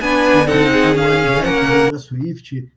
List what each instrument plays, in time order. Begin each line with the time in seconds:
0.00 cello B3, viola D4, violin B4 G#5
0.46 cello C4, viola D#4, violin A4 F#5
0.71 violin G#4
0.94 viola C#4, cello C#4, violin F5
1.43 cello A#3, violin A#4 F#5